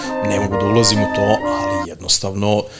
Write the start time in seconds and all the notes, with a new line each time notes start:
0.00 C4 C5 A5
0.07 D#4
0.50 A#3 F4 D5 A#5
0.92 C4 D#4 D#5 A5
1.39 D4 F4 D5 A#5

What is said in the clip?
ne mogu da ulazim u to, ali jednostavno